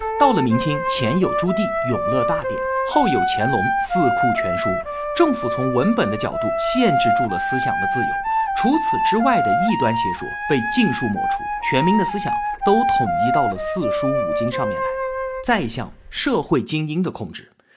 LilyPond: \new Staff \with { instrumentName = "flute" } { \time 4/4 \tempo 4 = 124 a'4 c''4. d''8 e''4 | d''4 c''4 fis''4 g''4 | f''4 e''4 d''2~ | d''4 e''4 f''4 g''4~ |
g''4 a''8 g''8 a''4 f''4 | ais''4 gis''2 g''8 gis''8 | ais''4 gis''4 g''4 f''4 | dis''8 d''4. c''2 | }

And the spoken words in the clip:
到了明清，前有朱棣《永乐大典》，后有乾隆《四库全书》，政府从文本的角度限制住了思想的自由。除此之外的异端邪说被尽数抹除，全民的思想都统一到了四书五经上面来。再向社会精英的控制。